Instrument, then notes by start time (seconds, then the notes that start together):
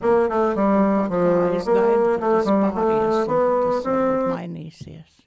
bassoon
0.01 A#3
0.29 A3
0.55 G3
1.09 F3
1.65 A#3
2.20 A3
2.44 G3
2.75 A3
3.27 B3
3.84 C4